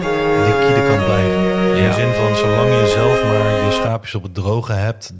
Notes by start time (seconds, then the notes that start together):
0.00 D#3 G#4 C#5 F5
0.53 C#3
0.98 F#3 A#4 D#5
1.93 G#3 G#4 C5
2.94 C4